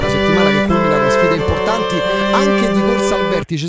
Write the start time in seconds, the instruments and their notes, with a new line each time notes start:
0.00 double bass G3, viola G4, oboe B4, violin D5
0.68 oboe E4, viola A4, violin C5
1.37 double bass F#3, oboe C5, violin D5
2.07 double bass G3, viola G4
2.75 oboe B4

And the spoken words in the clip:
una settimana che culmina con sfide importanti anche di corsa al vertice.